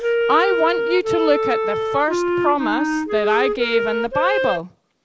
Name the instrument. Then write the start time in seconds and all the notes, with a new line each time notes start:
clarinet
0.00 A#4
1.03 A4
2.07 F4
2.55 D#4
3.06 G#4
3.56 A#4
4.11 C5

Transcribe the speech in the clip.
I want you to look at the first promise that I gave in the Bible.